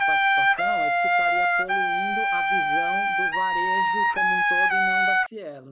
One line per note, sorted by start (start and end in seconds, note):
0.00 0.55 G5
0.57 1.67 F5
1.68 3.32 G5
3.32 4.14 A#5
4.15 4.70 G#5
4.70 5.25 F#5